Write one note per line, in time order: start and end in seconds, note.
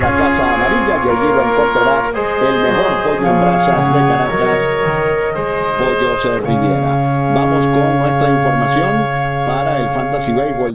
0.00 0.54 C#4
0.00 2.13 F4
0.00 1.07 G#4
0.00 2.11 C#5
0.54 1.07 C4
1.08 2.16 A#3
1.08 2.14 A#4
2.13 2.68 G#3
2.13 4.27 G#4
2.13 3.21 C5
2.13 3.21 D#5
2.68 3.21 F#3
3.21 3.73 F3
3.21 5.34 C#5
3.21 3.74 F5
3.73 4.26 C#3
3.73 4.28 F#5
4.29 4.84 F#3
4.29 5.36 A#4
4.29 6.42 D#5
4.85 5.35 D#3
5.34 6.43 G#3
5.34 10.71 G#4
5.34 6.41 C5
6.42 10.71 C#3
6.42 10.71 C#5
6.42 10.70 F5